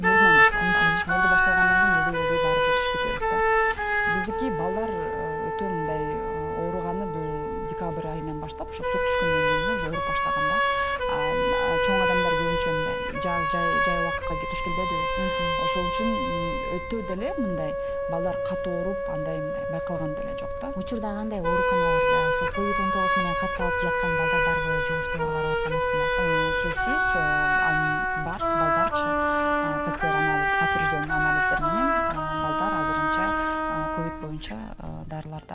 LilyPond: \new Staff \with { instrumentName = "oboe" } { \time 4/4 \tempo 4 = 56 a'8 gis'8 fis'4 b'4 a'8 gis'8 | a'1~ | a'16 b'4 cis''4 b'4.~ b'16~ | b'16 cis''4 c''2~ c''8. |
cis''1 | b'4 cis''4 b'4. ais'8 | b'4 fis'4. e'8 d'4 | g'4 fis'8 e'8 dis'2 | }